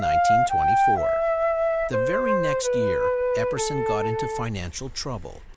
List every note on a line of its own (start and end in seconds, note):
0.00 0.48 F5
0.49 0.96 G5
0.96 1.91 E5
1.91 2.62 C5
2.62 3.55 B4
3.55 4.50 A4